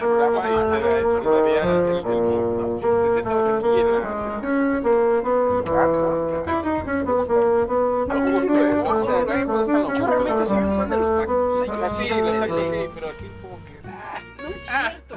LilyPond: \new Staff \with { instrumentName = "bassoon" } { \time 4/4 \tempo 4 = 149 ais4 a4 ais4 dis4 | f4 ais,2 ais4 | a4 ais4 gis4 cis'4 | ais4 b4 e2 |
e'8 dis'8 cis'8 b8 ais4 b4 | cis'4 d'4 a8 b8 cis'8 a8 | d'8 cis'8 b8 a8 g4 a4 | b4 gis4 a4 e4 | }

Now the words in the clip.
el programa y Ojalá, te, da- ojalá, te daría el, el- el boom, ¿no? Pues ya estamos aquí en, las- en, el, en el lugar, ¿no? A mí me, me gustan A mí sí me ¿eh? Gustan. a mí me gustan lo Yo realmente la soy un fan de los tacos. O sea, O sea, sí, los tacos sí, pero aquí como que... ah, No es Ah, cierto.